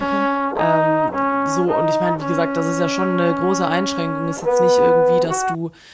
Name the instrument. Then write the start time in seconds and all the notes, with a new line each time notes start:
trombone
0.00 C#4
0.59 D#4
1.12 C#4
1.67 D#4
2.19 C#4
4.44 B3
5.29 F#4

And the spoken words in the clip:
Okay. Ähm, so, und ich meine, wie gesagt, das ist ja schon eine große Einschränkung. Ist jetzt nicht irgendwie, dass du